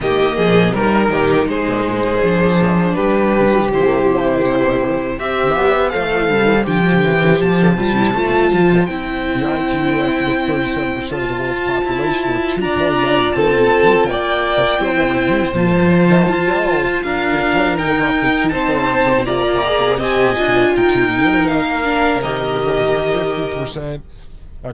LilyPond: <<
  \new Staff \with { instrumentName = "violin" } { \time 4/4 \tempo 4 = 81 dis''4 ais'4 c''2 | b'4 c''2 e''4 | f''4 g''4 a''2 | g''2. a''4~ |
a''4 ais''4 a''4 g''4~ | g''4 a''2 f''4 | g''4 a''4 ais''4 gis''4 | g''4 f''4 dis''2 | }
  \new Staff \with { instrumentName = "violin" } { \time 4/4 g'8 gis'8 ais'8 g'8 gis'2 | g'2. c''4~ | c''1~ | c''1~ |
c''4 d''4 a'4 d''4 | c''2. ais'4~ | ais'4 c''4 d''4 dis''4 | ais'1 | }
  \new Staff \with { instrumentName = "viola" } { \time 4/4 ais4 dis'2 d'4~ | d'4 e'2 g'4 | a'4 g'4. f'16 e'16 f'4 | e'2. f'4~ |
f'1 | e'4 f'2. | dis'2 f'8 gis'8 g'8 f'8~ | f'8 dis'4 d'8 g'2 | }
  \new Staff \with { instrumentName = "cello" } { \time 4/4 dis8 f8 g8 dis8 gis4 f4 | g4 c2 c'8 b8 | a8 g8 f8 e8 f8 g8 a8 f8 | c'2. f'4 |
e'4 d'4 c'4 ais4 | c'4 f4 f'4 d'4 | dis'4 c'4 ais4 c'8 d'8 | dis'4 ais4 dis2 | }
>>